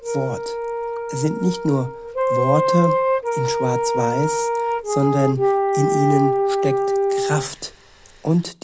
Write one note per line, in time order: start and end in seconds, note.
0.00 2.14 A#4
2.14 3.21 C5
3.21 4.82 A#4
4.82 5.34 G#4
5.34 7.49 G4